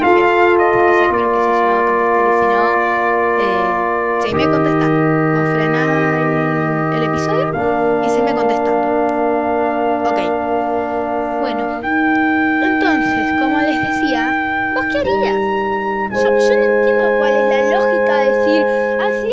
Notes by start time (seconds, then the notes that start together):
0.00 F4 A4 F5
0.58 D#5
1.09 A#3 A#4 D5
4.31 D#3 G4 D#5
7.52 A#3 D4 F5
11.81 D#4 G5
15.03 G3 A#5
16.10 G#3 C5 G#5